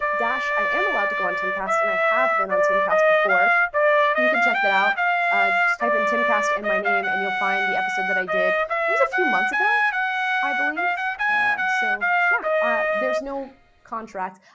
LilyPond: \new Staff \with { instrumentName = "trumpet" } { \time 4/4 \tempo 4 = 145 d''1 | e''2 d''4 dis''4 | f''4 d''4 dis''8 f''8 g''4 | f''2 d''2 |
dis''8 f''8 fis''2. | dis''4 e''4 fis''4 gis''4 | fis''2 f''8 fis''8 gis''4 | fis''4 f''4 dis''2 | }